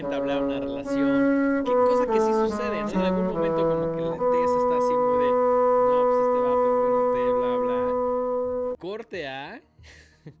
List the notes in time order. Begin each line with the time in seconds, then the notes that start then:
0.00 C#3
0.83 C#4
1.64 B3
2.06 A3
2.48 G#3
2.93 F#3
3.32 E3
4.17 B3